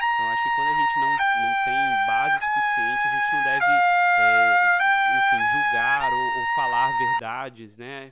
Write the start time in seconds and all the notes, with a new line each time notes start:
0.00 A#5
1.18 G5
2.41 G#5
3.61 F5
4.79 G5
5.38 G#5
6.00 A#5